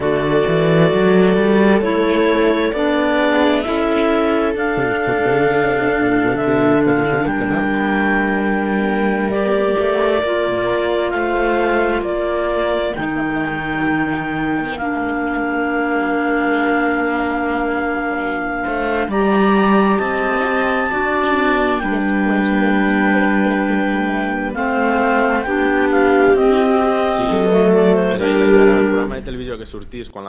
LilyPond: <<
  \new Staff \with { instrumentName = "clarinet" } { \time 4/4 \tempo 4 = 66 d''2 cis''4 d''4 | e''4 f''2 e''8 f''8 | g''2~ g''16 d''4.~ d''16~ | d''16 f''4 d''4 g''4.~ g''16~ |
g''16 f''2.~ f''8.~ | f''4 ais''4 a''2 | g''2. f''4 | g''8 f''8 dis''4. d''16 c''16 ais'4 | }
  \new Staff \with { instrumentName = "viola" } { \time 4/4 a'2.~ a'8 gis'8 | a'1 | ais'1~ | ais'16 c''4 ais'2~ ais'8.~ |
ais'1~ | ais'8 c''8 d''4 dis''4 d''4 | b'2. c''4 | g'2 a'4 g'4 | }
  \new Staff \with { instrumentName = "clarinet" } { \time 4/4 fis'2 e'4 d'4 | e'4 d'2.~ | d'2~ d'16 g'4 f'8.~ | f'2~ f'16 dis'4.~ dis'16~ |
dis'16 d'2.~ d'8.~ | d'4 g'2 fis'4 | d'2. c'4 | d'4 c'4~ c'16 a8. d'4 | }
  \new Staff \with { instrumentName = "cello" } { \time 4/4 d8 e8 fis8 g8 a4 b4 | cis'4 d'2 d4 | g2~ g8. a8 ais8.~ | ais16 a4 ais4 dis4.~ dis16~ |
dis16 ais2.~ ais8.~ | ais8 a8 g4 c'4 d'4 | g2. a4 | b4 c'4 fis4 g4 | }
>>